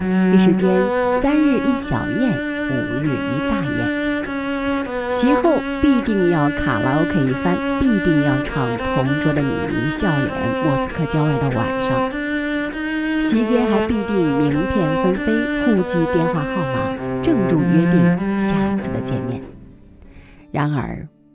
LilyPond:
\new Staff \with { instrumentName = "cello" } { \time 4/4 \tempo 4 = 99 fis4 b4 cis'4 d'4~ | d'4 cis'4 d'4 cis'4 | b4 cis'4 d'2 | cis'4 d'4 ais8 c'8 d'8 ais8 |
dis'8 d'8 c'4 ais4 c'4 | d'4 dis'4 a4 ais4 | c'4 d'4 b4 c'4 | c4 f4 g4 c4 | }